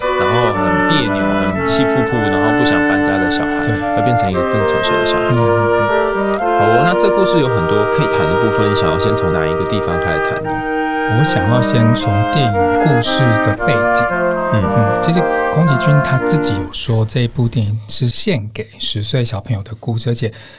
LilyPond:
<<
  \new Staff \with { instrumentName = "flute" } { \time 4/4 \tempo 4 = 115 d''2 e''2 | fis''2.~ fis''16 f''8.~ | f''16 dis''2 d''4. dis''16~ | dis''16 f''4 d''4 dis''4.~ dis''16~ |
dis''1 | g''2 dis''4 f''4~ | f''4 dis''4 d''4 c''4 | ais'4 c''2 ais'4 | }
  \new Staff \with { instrumentName = "oboe" } { \time 4/4 b'4 a'4 b'4 a'4~ | a'1~ | a'16 c''2 ais'4.~ ais'16~ | ais'16 c''4 ais'2~ ais'8.~ |
ais'2. g'4 | ais'2. c''4 | ais'8 gis'8 g'4 f'4. dis'8 | d'4 g'4 f'2 | }
  \new Staff \with { instrumentName = "clarinet" } { \time 4/4 fis'4 d'2 cis'4 | d'1~ | d'16 g'4 f'2 g'8.~ | g'16 f'2 g'4.~ g'16~ |
g'1 | dis'1 | d'4 dis'4 ais4 a4 | ais2 a4 d'4 | }
  \new Staff \with { instrumentName = "bassoon" } { \time 4/4 b4 fis4 g4 a4 | d2.~ d16 d'8.~ | d'16 c'8 ais8 a4 ais4 a8 g16~ | g16 a4 ais4 dis4.~ dis16~ |
dis1~ | dis4. f8 g4 gis4 | ais4 c'4 ais,4 f4 | g8 f8 dis4 f4 ais,4 | }
>>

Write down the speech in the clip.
然后很别扭、很气扑扑，然后不想搬家的小孩对，而变成一个更成熟的小孩。嗯嗯嗯。好哦，那这故事有很多可以谈的部分，你想要先从哪一个地方开始谈呢？我想要先从电影故事的背景，嗯嗯，其实宫崎骏他自己有说，这一部电影是献给十岁小朋友的故事，而且